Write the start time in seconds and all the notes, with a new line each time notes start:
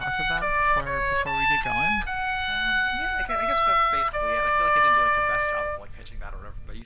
0.00 F#5
0.40 D5
0.85 C#5
1.25 A5
1.64 G#5
2.06 F#5
3.28 E5
4.12 D5